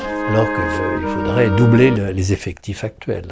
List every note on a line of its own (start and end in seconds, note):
0.00 1.00 G#3
0.00 1.96 D#4
0.00 1.00 G#4
0.00 0.98 C5
1.00 1.96 G3
1.00 1.96 A#4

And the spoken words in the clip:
alors qu'il faudrait doubler les effectifs actuels.